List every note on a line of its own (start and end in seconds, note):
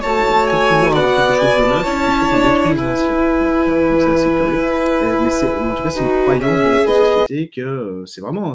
0.00 0.92 A3
0.00 1.83 F#4
0.00 0.91 C#5
0.00 0.47 A5
0.47 0.92 G#5
0.92 1.83 B3
0.92 1.83 D5
0.92 1.38 F#5
1.38 1.61 G#5
1.61 2.73 A5
1.83 2.29 C#4
1.83 5.92 E4
1.83 2.74 C#5
2.29 2.75 D4
2.73 3.66 E4
2.73 6.40 B4
2.73 7.26 G#5
3.66 4.57 E3
4.57 5.93 E4
5.94 6.39 D#4
5.94 6.39 F#4
6.39 6.84 C#4
6.39 7.26 G#4
6.39 6.87 E5
6.85 7.26 B3
6.85 7.26 D#5